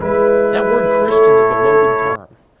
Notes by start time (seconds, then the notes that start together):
0.00 G#3 E4 B4
1.08 A3 A4 C#5